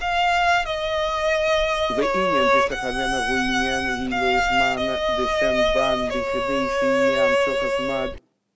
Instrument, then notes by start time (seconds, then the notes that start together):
violin
0.00 F5
0.65 D#5
2.01 C#5
2.71 F#5
4.11 F5
4.76 D#5
6.09 C#5